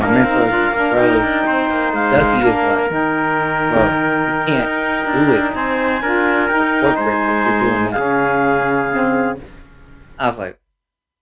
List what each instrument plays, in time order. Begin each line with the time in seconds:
0.00 cello A#3, saxophone D4, trumpet A#4, clarinet F5
0.22 cello C4, saxophone D#4
0.48 cello D4, saxophone F4
0.72 cello A#3, saxophone D4
0.96 saxophone D#4, cello D#4, clarinet G5
1.22 cello D4
1.46 cello C4, trumpet C5
1.69 cello A#3
1.92 cello G#3, clarinet F5
2.40 cello A#3, saxophone D4, trumpet A#4
2.89 cello D#3, saxophone D#4, clarinet G5
4.59 cello D#4
5.05 cello D4
5.54 cello C4, trumpet C5, clarinet G#5
6.02 cello D4, saxophone F4, trumpet A#4
6.48 saxophone D#4, cello D#4, clarinet G5
6.95 cello G#3, trumpet C5, clarinet G#5
7.91 cello C#3, saxophone C#4, trumpet G#4, clarinet F5
8.92 saxophone C4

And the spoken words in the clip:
my mentors, but my bros, Ducky is like, bro, we can't do it with corporate if you're doing that with Mitchell and Ness. I was like,